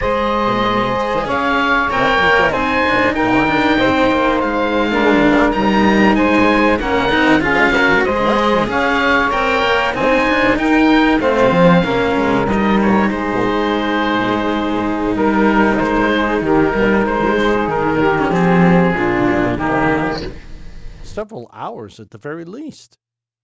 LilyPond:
<<
  \new Staff \with { instrumentName = "oboe" } { \time 4/4 \tempo 4 = 95 dis''2 f''4 g''4 | gis''4 g''2 f''4~ | f''8. ais''4 gis''4 fis''4 f''16~ | f''8. dis''4 f''4 g''4 gis''16~ |
gis''8. g''4 f''2 dis''16~ | dis''16 cis''8 c''2.~ c''16 | ais'4 c''4 ais'4 c''4 | ais'4 gis'2 g'4 | }
  \new Staff \with { instrumentName = "saxophone" } { \time 4/4 c''2 cis''2 | c''4 ais'4 c''4.~ c''16 ais'16~ | ais'4.~ ais'16 c''4 ais'4 gis'16~ | gis'16 ais'8 c''4 cis''2 c''16~ |
c''8. ais'4 c''4 ais'4~ ais'16~ | ais'8. gis'2.~ gis'16 | ais'4. gis'8 g'8 ais'4 gis'8~ | gis'8 g'4. f'4 dis'4 | }
  \new Staff \with { instrumentName = "cello" } { \time 4/4 gis'2. ais'4 | dis'2.~ dis'8. d'16~ | d'8. dis'2 cis'8 dis'8 f'16~ | f'16 fis'8 gis'2 ais'4 dis'16~ |
dis'4.~ dis'16 c'4 cis'4 dis'16~ | dis'1~ | dis'1~ | dis'8. cis'16 c'4 d'4 ais4 | }
  \new Staff \with { instrumentName = "cello" } { \time 4/4 gis2 cis'4 c'8 ais8 | c'8 d'8 dis'8 d'8 c'8 ais8 gis4~ | gis8. g4 gis4 ais8 c'8 cis'16~ | cis'8. gis4 cis'4 c'8 ais8 c'16~ |
c'16 d'8 dis'4 a8 f8 ais8 gis8 g16~ | g8. gis2.~ gis16 | g4 gis4 dis8 g8 gis4 | dis4 f4 ais,4 dis4 | }
>>